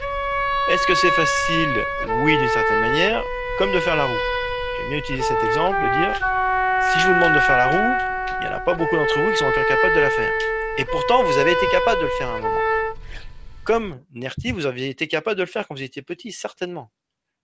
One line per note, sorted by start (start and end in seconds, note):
0.00 2.07 C#5
2.07 3.10 A4
3.11 5.18 B4
5.18 5.69 A4
5.69 6.19 G4
6.19 8.78 F#4
8.78 10.85 A4
10.87 12.41 B4
12.41 12.93 A4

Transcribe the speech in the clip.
Est-ce que c'est facile? Oui, d'une certaine manière, comme de faire la roue. J'aime bien utiliser cet exemple, de dire, si je vous demande de faire la roue, il n'y en a pas beaucoup d'entre vous qui sont encore capables de la faire. Et pourtant, vous avez été capable de le faire à un moment. Comme Nerti, vous aviez été capable de le faire quand vous étiez petit, certainement.